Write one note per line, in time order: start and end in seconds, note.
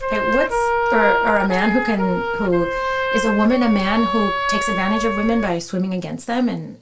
0.00 0.50 C5
0.50 1.49 A#4
1.49 1.97 G#4
1.97 2.47 A#4
2.52 3.48 C5
3.48 5.48 C#5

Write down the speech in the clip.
What's or, or a man who can who is a woman a man who takes advantage of women by swimming against them in